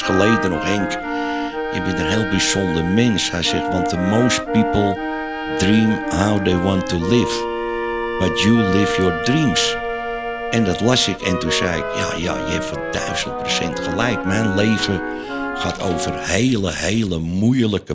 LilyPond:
<<
  \new Staff \with { instrumentName = "flute" } { \time 4/4 \tempo 4 = 118 dis''4 f''2 g''4~ | g''2~ g''8. f''4 dis''16~ | dis''8. f''4 g''2~ g''16~ | g''4~ g''16 gis''8 ais''2~ ais''16~ |
ais''8. f''2.~ f''16~ | f''2 dis''4 e''4 | dis''4 cis''4 b'2 | ais'4 gis'2 fis'4 | }
  \new Staff \with { instrumentName = "oboe" } { \time 4/4 g'4 c''8 gis'8 ais'2~ | ais'2.~ ais'8. g'16~ | g'8. ais'2.~ ais'16~ | ais'8. c''4 d''2~ d''16~ |
d''1~ | d''2 dis''8 cis''8 b'4 | ais'4 gis'8 g'8 dis'4 gis'8 f'8 | fis'2 f'4 cis'4 | }
  \new Staff \with { instrumentName = "clarinet" } { \time 4/4 dis'2 d'4 dis'4~ | dis'2~ dis'8. d'4 dis'16~ | dis'8. d'4 dis'2~ dis'16~ | dis'4.~ dis'16 f'2~ f'16~ |
f'8. ais'2.~ ais'16~ | ais'2 fis'4 gis'4 | dis'4 e'8 ais8 b4 cis'4~ | cis'4 dis'4 cis'8 b8 ais4 | }
  \new Staff \with { instrumentName = "bassoon" } { \time 4/4 c'8 ais8 gis8 f8 ais4 dis4~ | dis2~ dis8. ais4 c'16~ | c'8. ais4 dis'4 dis4 d'16~ | d'8. c'4 ais2~ ais16~ |
ais1~ | ais2 b8 ais8 gis4 | fis4 e4 gis8 fis8 f8 cis8 | fis4 b,4 cis4 fis,4 | }
>>